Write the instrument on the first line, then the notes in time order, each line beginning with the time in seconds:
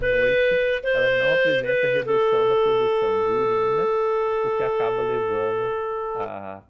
clarinet
0.01 B4
0.83 C5
1.63 B4
2.05 A4